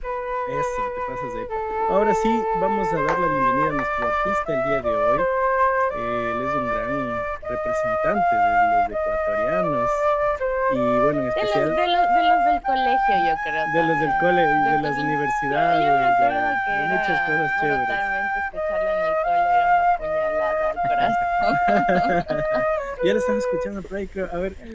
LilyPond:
\new Staff \with { instrumentName = "flute" } { \time 4/4 \tempo 4 = 81 b'2 a'2 | c''4 d''4 e''8 d''8 c''4 | d''2 dis''4 f''4 | dis''4 d''4 c''8 d''8 dis''4 |
f''4 g''4 gis''4 g''4 | gis''4 f''4 g''2~ | g''4 dis''4 f''4 dis''4 | f''2 dis''8. cis''16 b'4 | }